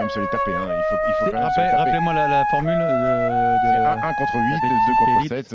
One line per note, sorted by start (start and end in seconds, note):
0.00 0.65 C#5
0.66 1.31 D#5
1.32 1.97 F#5
1.97 2.62 G#5
2.64 3.29 E5
3.29 3.94 F#5
3.95 4.57 G#5
4.57 5.22 A5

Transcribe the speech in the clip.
même se les taper. Hein. Rappelez-moi la, formule de. de 1 contre 8, 2 contre 7 défaites.